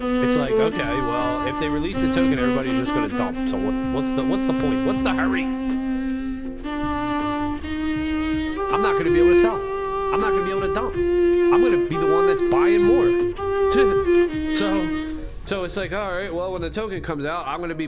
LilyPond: \new Staff \with { instrumentName = "viola" } { \time 4/4 \tempo 4 = 126 b4 a8 d'2~ d'8 | c'4 b8 c'8 d'8 b8 c'4~ | c'1~ | c'2 d'2 |
dis'2 g'4 f'4 | g'2. f'4~ | f'4 g'4 f'2 | g'4. f'8 dis'2 | }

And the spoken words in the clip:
It's like, okay, well, if they release the token, everybody's just gonna dump. So what what's the what's the point? What's the hurry? I'm not gonna be able to sell. I'm not gonna be able to dump. I'm gonna be the one that's buying more. so so it's like, all right, well, when the token comes out, I'm going to be